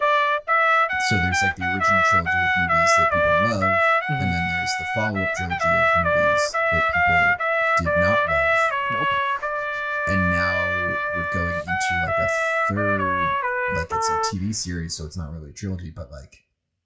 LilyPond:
\new Staff \with { instrumentName = "trumpet" } { \time 4/4 \tempo 4 = 134 d''4 e''4 fis''4 g''8 fis''8 | e''4 fis''4 e''4 d''4 | e''4 fis''2~ fis''8 e''8 | fis''16 g''16 e''4 d''4 e''4 f''8~ |
f''8 e''4 d''4 e''4 cis''8~ | cis''4 d''2.~ | d''2 fis''4 e''4~ | e''8 d''8 cis''4 b'4 a'4 | }